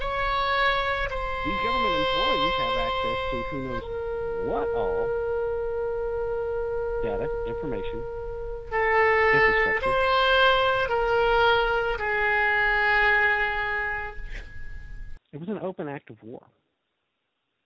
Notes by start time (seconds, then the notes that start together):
0.00 C#5
1.10 C5
3.81 A#4
8.71 A4
9.81 C5
10.88 A#4
11.98 G#4